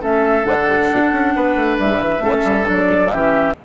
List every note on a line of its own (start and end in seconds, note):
0.00 0.46 A3
0.00 0.43 C#4
0.00 1.33 A4
0.00 0.45 E5
0.43 0.90 D3
0.43 2.20 D4
0.43 1.77 F#5
0.91 1.11 D4
1.11 1.33 C#4
1.35 1.55 B3
1.35 2.23 B4
1.55 1.77 A3
1.78 1.99 G3
1.78 2.67 E5
1.99 2.19 E3
2.19 2.41 A3
2.19 2.63 C#4
2.19 3.11 A4
2.44 2.66 G3
2.63 3.12 F#3
2.63 3.07 D4
2.63 3.10 D5
3.10 3.54 E3
3.10 3.54 C#4
3.10 3.54 G4
3.10 3.54 E5